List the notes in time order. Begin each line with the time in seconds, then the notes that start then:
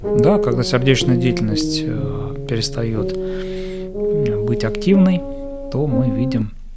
0.03 G#3
0.50 F#3
1.00 F3
1.47 D#3
1.94 C#3
2.96 F#3
3.93 G#3
4.90 C#4
5.90 C4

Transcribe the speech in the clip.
Да, когда сердечная деятельность э, перестает э, быть активной, то мы видим